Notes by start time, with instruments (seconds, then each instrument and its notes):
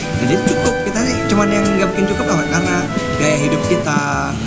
0.00 cello B3, viola D4, violin B4 G5
0.96 cello C#4, viola E4, violin A4 E5
1.93 viola D4, cello D4, violin F#5
2.43 viola C#4
2.87 cello G#3, viola B3, violin B4 E5
3.37 violin D5